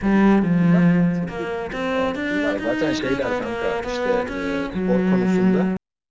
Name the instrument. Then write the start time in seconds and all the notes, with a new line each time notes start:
cello
0.02 G3
0.42 F3
1.28 A#3
1.72 C4
2.15 D4
2.59 D#4
3.02 C#4
3.22 B3
3.42 A#3
3.83 B3
4.28 C#4
4.74 F#3